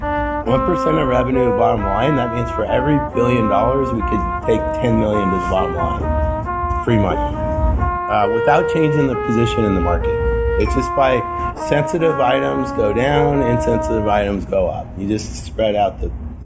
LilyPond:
\new Staff \with { instrumentName = "trombone" } { \time 4/4 \tempo 4 = 135 d'4 c'2 b4 | e'2 d'4 c'4~ | c'4 f'4 dis'4. f'8~ | f'8 g'8 f'8 dis'4 f'4 dis'8 |
d'8 dis'4 f'4 ais'4.~ | ais'8 gis'2 ais'4. | f'2 dis'4 cis'4~ | cis'4. ais8 dis'2 | }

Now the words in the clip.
1% of revenue to bottom line, that means for every billion dollars, we could take 10 million to the bottom line. Free money. Uh, without changing the position in the market. It's just by sensitive items go down, insensitive items go up. You just spread out the,